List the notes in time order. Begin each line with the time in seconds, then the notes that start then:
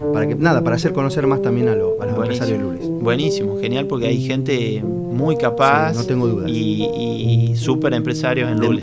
0.00 D3
0.41 E3
0.82 F#3
1.21 G3
1.59 A3
1.99 B3
2.39 C4
2.80 E3
3.00 F3
3.20 G3
4.01 C3
4.82 F3
5.19 A#3
5.99 F#3
6.21 F3
6.38 D#3
6.80 A#3
7.22 A#2
7.61 D#3
8.40 D#4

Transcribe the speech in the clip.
para que nada, para hacer conocer más también a, los empresarios de Lules. Buenísimo, genial porque hay gente muy capaz. no tengo dudas. Y, súper empresarios en Lules.